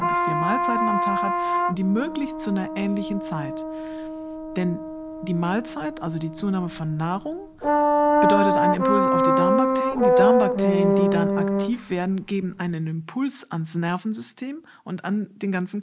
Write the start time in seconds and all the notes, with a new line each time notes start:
0.00 F4
1.73 D#4
7.62 D4
8.78 C4
9.98 B3
10.54 G3